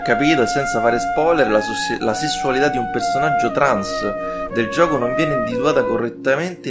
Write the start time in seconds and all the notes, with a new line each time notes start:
0.00 F5
1.24 F#5
1.47 G#5
1.99 F#5
2.99 F5
3.48 D#5
4.49 C#5
4.99 D#5
5.50 B4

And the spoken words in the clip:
capito e senza fare spoiler, la, sus- la, sessualità di un personaggio trans del gioco non viene individuata correttamente